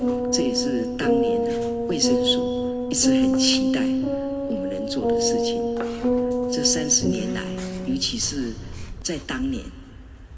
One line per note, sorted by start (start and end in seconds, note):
0.00 1.00 B3
1.03 2.01 A#3
2.01 3.01 B3
3.02 4.02 C4
4.02 5.01 C#4
5.01 6.01 A#3
6.01 7.01 B3
7.02 8.02 F#3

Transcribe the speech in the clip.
这也是当年呢卫生署一直很期待我们能做的事情。这三十年来，尤其是。在当年，